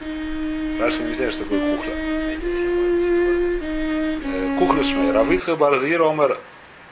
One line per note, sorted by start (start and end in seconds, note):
0.00 1.50 D#4
1.50 1.78 D4
1.78 2.38 D#4
2.42 3.60 F4
3.60 4.20 D#4
4.22 5.39 C#4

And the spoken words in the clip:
Раши не объясняет, что такое кухля. Э, Кухля шмей. Равицкая барзир омер